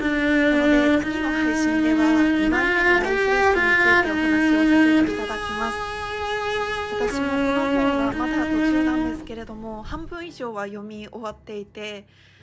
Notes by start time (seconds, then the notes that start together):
0.00 D4
1.02 D#4
2.51 F4
3.04 G4
3.55 F4
4.04 D#4
5.06 G#4
7.10 C#4
8.12 D#4